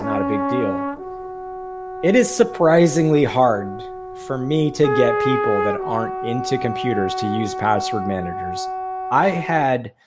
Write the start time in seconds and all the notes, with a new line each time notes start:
0.00 C#4
0.97 F#4
4.83 G#4
5.78 F#4